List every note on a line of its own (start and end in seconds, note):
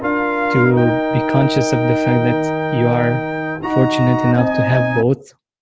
0.00 0.74 D4
0.00 0.70 F4
0.00 3.61 A#4
0.00 0.75 F5
0.70 3.59 D#4
0.70 2.15 D#4
0.70 3.62 G5
2.15 3.59 D#3
3.62 4.34 D#4
3.62 4.34 F#4
3.62 5.03 D#5
3.62 4.34 A#5
4.35 5.03 C4
4.35 5.03 D#4
4.35 5.03 G#5